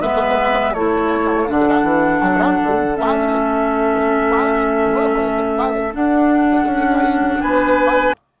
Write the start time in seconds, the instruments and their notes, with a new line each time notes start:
0.00 bassoon G#3, clarinet B3, oboe B4, flute E5
0.73 bassoon A3, clarinet E4, oboe A4, flute C#5
1.46 bassoon D3, clarinet D4, flute F#5
1.83 bassoon E3
2.21 bassoon F#3
2.62 bassoon D3
2.95 bassoon A3, clarinet C#4, flute E5
5.92 clarinet D4, bassoon D4, flute F#5
6.65 bassoon C#4
7.41 bassoon B3, oboe B4, flute G#5